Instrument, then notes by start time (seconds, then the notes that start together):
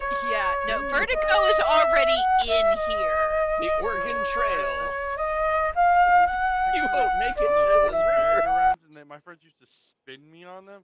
flute
0.00 C#5
1.12 D#5
1.62 E5
2.16 F#5
2.48 E5
2.75 D#5
3.82 C#5
5.17 D#5
5.75 F5
6.26 F#5
7.36 D5
7.91 E5
8.46 F#5